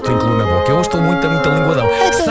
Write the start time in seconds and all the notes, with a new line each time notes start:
0.00 C4 D#4 G#4 D#5
0.26 A#4
0.41 G#3 G#4 C5
0.87 C#4 C#5 F5
1.36 C4
1.78 A#3 A#4 G5